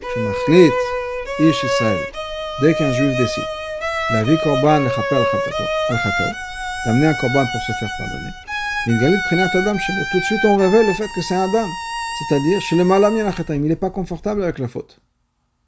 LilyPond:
\new Staff \with { instrumentName = "violin" } { \time 4/4 \tempo 4 = 142 b'2. cis''4~ | cis''4 dis''2.~ | dis''4 e''4 dis''4 cis''4~ | cis''4 dis''4 f''4 fis''4~ |
fis''1 | gis''4 fis''2 g''4~ | g''4 a''4 ais''2~ | ais''1 | }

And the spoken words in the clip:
ish Israël, dès qu'un juif décide, la vie korban al-khato, d'amener un korban pour se faire pardonner, tout de suite on révèle le fait que c'est un Adam. C'est-à-dire, chez le malam il n'est pas confortable avec la faute.